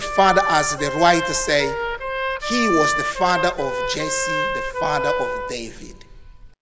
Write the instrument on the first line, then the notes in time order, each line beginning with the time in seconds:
oboe
0.00 D5
0.77 C5
1.58 A#4
2.00 C5
2.41 D5
3.14 C5
3.57 B4
3.98 C5
4.73 B4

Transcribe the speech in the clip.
father, as the writer say, he was the father of Jesse, the father of David.